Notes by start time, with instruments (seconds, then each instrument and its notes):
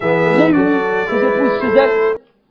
0.00 tuba E3, trombone B3, horn G#4, trumpet E5
0.52 tuba F#3, trombone F#4, horn A4, trumpet D5
1.06 tuba G#3, trombone E4, horn B4
1.60 tuba A3, horn A4, trumpet C5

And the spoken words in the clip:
réuni ses épouses chez elle